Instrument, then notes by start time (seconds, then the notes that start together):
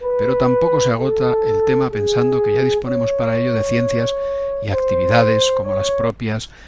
horn
0.00 B4
0.96 A4
1.90 G#4
2.84 C#5
4.70 C5
5.64 C#5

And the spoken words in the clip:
pero tampoco se agota el tema pensando que ya disponemos para ello de ciencias y actividades como las propias